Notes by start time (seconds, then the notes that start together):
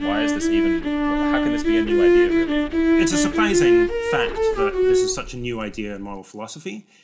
0.00 D4
0.39 E4
0.84 D4
1.64 E4
1.88 F4
2.30 E4
2.47 D4
2.72 E4
3.11 D4
3.33 E4
3.51 F4
3.89 A#4
4.35 A4
4.56 G4
4.73 F#4